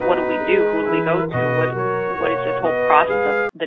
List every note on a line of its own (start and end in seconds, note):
0.00 0.44 B3
0.00 0.84 D#4
0.00 0.41 F#4
0.00 1.30 B4
0.46 0.88 G#3
0.46 1.09 G#4
0.84 1.32 E3
0.84 1.28 E4
1.09 1.31 A#4
1.30 1.73 B2
1.30 3.06 F#4
1.30 1.73 B4
1.30 1.74 D#5
1.73 2.17 F#3
1.73 2.17 A#4
1.73 2.63 C#5
2.18 2.61 A#3
2.18 2.62 C#5
2.62 3.06 B3
2.62 3.49 B4
2.62 3.07 D#5
3.06 3.49 G#3
3.06 3.49 G#4
3.06 3.49 F5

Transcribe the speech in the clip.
what do we do? Who do we go to? What what is this whole process of the